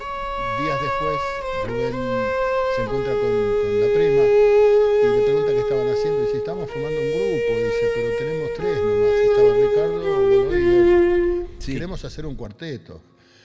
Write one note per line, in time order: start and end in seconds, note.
0.00 1.42 C#5
1.42 1.65 C5
1.68 1.92 A#4
1.92 2.87 C5
2.87 6.68 G#4
6.68 8.58 A#4
8.58 10.01 G#4
10.02 10.49 G4
10.49 11.45 F4